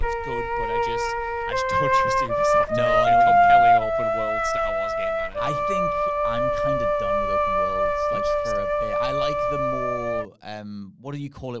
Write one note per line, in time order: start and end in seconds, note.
0.01 1.51 A#4
1.51 2.27 C5
2.28 2.65 D5
2.67 3.04 D#5
3.04 3.79 F5
3.79 5.31 E5
5.34 10.25 D5